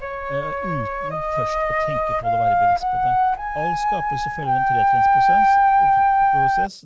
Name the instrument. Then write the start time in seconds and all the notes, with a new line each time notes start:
flute
0.00 C#5
1.10 D#5
2.23 F5
2.80 F#5
3.36 G#5
4.45 G5